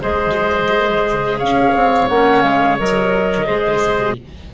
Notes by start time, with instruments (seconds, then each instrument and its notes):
0.00 bassoon G#3, clarinet G#4, oboe C5, flute D#5
1.38 bassoon C#4, oboe C#5, flute F5
1.75 bassoon C4
2.08 bassoon A#3, clarinet C#4, flute F#5
2.41 bassoon G#3, flute F5
2.78 bassoon F#3, clarinet A#4, flute D#5
3.47 bassoon G#3, clarinet G#4, oboe C5